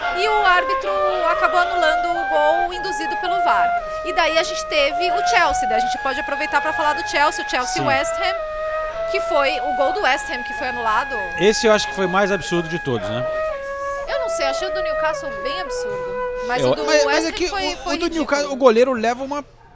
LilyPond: \new Staff \with { instrumentName = "flute" } { \time 4/4 \tempo 4 = 111 f''4 c''8 d''8 dis''4 f''4 | g''4 gis''4 f''4 dis''4~ | dis''4 f''4 fis''4 gis''4~ | gis''2 fis''8 e''4 dis''8~ |
dis''8 e''4 fis''4 gis''4.~ | gis''1 | dis''4 cis''4 e''4 dis''4 | cis''4 b'2 a'4 | }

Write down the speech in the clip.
E o árbitro acabou anulando o gol induzido pelo VAR. E daí a gente teve o Chelsea. Daí a gente pode aproveitar para falar do Chelsea, o Chelsea Sim. West Ham. Que foi o gol do West Ham que foi anulado. Esse eu acho que foi mais absurdo de todos, né? Eu não sei, achei o do Newcastle bem absurdo. Mas Eu- o do mas, West mas Ham é que foi, o, foi o do. Newcastle, o goleiro leva uma.